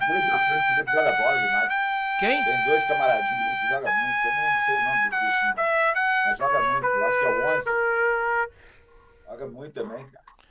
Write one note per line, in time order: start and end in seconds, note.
0.00 0.85 G5
0.86 1.69 F#5
1.69 3.82 G5
3.85 5.11 G#5
5.11 5.53 F#5
5.56 5.94 E5
5.94 6.37 F#5
6.39 6.82 C#5
6.82 7.66 B4
7.66 8.51 A#4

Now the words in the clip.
Dois da França mesmo joga bola demais, cara. Quem? Tem dois camaradinhos que jogam muito. Eu não sei o nome dos bichinhos, não. Mas joga muito. Eu acho que é o 11. Joga muito também, cara.